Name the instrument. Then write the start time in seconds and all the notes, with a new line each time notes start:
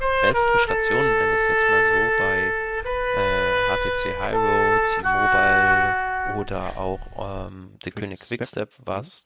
oboe
0.00 C5
0.33 A#4
0.66 A4
2.84 B4
4.31 A4
5.03 F#4